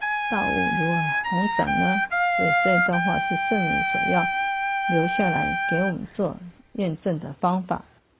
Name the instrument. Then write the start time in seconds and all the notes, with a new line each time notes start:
trumpet
0.00 G#5
1.24 A#5
1.66 G5
2.10 F5
2.92 G5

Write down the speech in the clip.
道物如何弘展呢？所以这一段话是圣人所要留下来给我们做验证的方法。